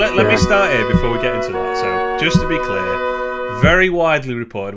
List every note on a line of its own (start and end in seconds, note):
0.00 0.74 B2
0.00 3.72 F#4
0.00 1.52 B4
0.00 1.10 D#5
0.74 1.49 B3
1.12 1.49 E5
1.50 2.25 A#3
1.50 2.25 C#5
1.50 2.24 F#5
2.24 3.72 B3
2.24 3.72 B4
2.24 3.72 D#5